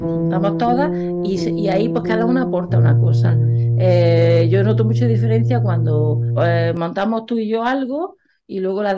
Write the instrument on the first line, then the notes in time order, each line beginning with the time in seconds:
tuba
0.00 E3
0.66 F3
1.35 E3
2.03 F3
2.69 A#2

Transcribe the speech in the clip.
nos juntamos todas y, y ahí pues cada una aporta una cosa. Eh, yo noto mucha diferencia cuando eh, montamos tú y yo algo y luego las